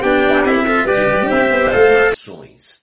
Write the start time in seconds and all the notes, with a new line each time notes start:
0.00 B3 D4 G4 G5
0.44 C4 E4 E5
0.65 F4 A4
0.84 G3 G4 B4 D5
1.26 C4 C5 E5
1.51 B3
1.71 A3 A4 F5